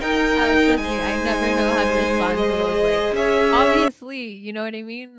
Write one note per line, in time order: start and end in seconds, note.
0.00 2.33 D#4
0.00 0.77 D#4
0.00 0.79 A#4
0.00 0.77 G5
0.77 3.11 G#3
0.77 2.32 G#5
0.83 3.16 C5
2.33 3.88 G#4
2.33 3.14 D#5
3.12 3.88 C#4
3.12 3.88 C#5
3.12 3.88 E5